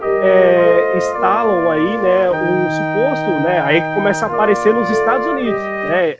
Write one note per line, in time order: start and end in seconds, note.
0.00 0.60 G3
0.00 0.56 G4
0.00 0.59 A#4
0.00 1.13 D#5
0.56 1.16 A3
0.56 2.27 F4
0.56 1.18 C5
1.13 2.30 A#3
1.13 6.00 A#4
1.13 2.27 D5
2.29 4.29 D#3
2.29 4.27 D#4
2.29 4.31 G5
4.27 4.86 A#3
4.27 5.41 F4
4.27 5.44 D5
4.88 5.45 A3
5.42 6.00 G3
5.42 5.99 G4
5.42 6.00 D#5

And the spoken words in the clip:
é, instalam aí, né, um suposto, né, aí começa a aparecer nos Estados Unidos, né,